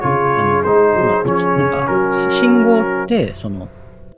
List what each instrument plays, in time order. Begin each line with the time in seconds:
0.00 tuba C#3, trombone F4, horn G#4, trumpet C#5
0.63 tuba G#3, trombone D#4, trumpet C5
0.95 tuba F#3
1.24 tuba F3, trombone C#4, trumpet C#5
1.57 tuba C#3
1.87 tuba F#3, horn F#4, trumpet A#4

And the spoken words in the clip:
あの、まあ、一、なんか、信号って、その、